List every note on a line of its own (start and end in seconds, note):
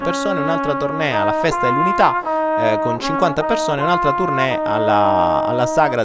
0.00 1.10 C#4
1.10 1.48 D#4
1.50 2.24 F4
2.24 2.99 D#4
3.00 3.38 C#4
3.40 3.77 D#4
3.79 4.48 F4
4.48 5.96 D#4